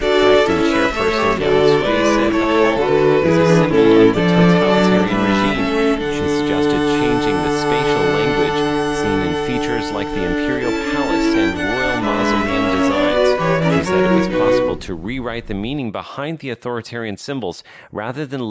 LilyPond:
<<
  \new Staff \with { instrumentName = "violin" } { \time 4/4 \tempo 4 = 130 d''4 e''2 d''4~ | d''4 cis''4 b'2 | a'4 d''2 e''4~ | e''4 fis''2.~ |
fis''1~ | fis''2. a''4~ | a''8 g''8 fis''4 e''2 | d''4 cis''8 d''16 e''16 cis''4 b'4 | }
  \new Staff \with { instrumentName = "violin" } { \time 4/4 a'4. b'8 cis''4 a'4 | b'4 a'2 gis'4 | e'4 a'2 b'4 | a'1~ |
a'1~ | a'1~ | a'2 b'4 cis''4~ | cis''8 b'4 ais'16 gis'16 ais'4 fis'4 | }
  \new Staff \with { instrumentName = "viola" } { \time 4/4 fis'4 e'4 a'8 g'8 fis'4 | e'2 fis'4 e'8 d'8 | cis'4 d'2. | cis'4 d'2.~ |
d'1~ | d'2. e'8 d'8 | e'4 d'2 cis'4 | d'8 fis'8 g'8 cis'8 fis'8 e'8 dis'4 | }
  \new Staff \with { instrumentName = "cello" } { \time 4/4 d'4 cis'4 a4 d4 | gis4 a4 d4 e4 | a,4 f4 fis4 g4 | a4 d2.~ |
d1~ | d2 d'4 cis'4~ | cis'4 d'4 gis4 ais4 | b4 e4 fis4 b,4 | }
>>